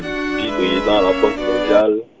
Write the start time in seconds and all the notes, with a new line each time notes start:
0.00 D4 F#4 F#5
0.46 G#3 B4 E5
0.92 A#3 C#4 C#5
1.35 B3 D4 F#4 D5
1.61 G#4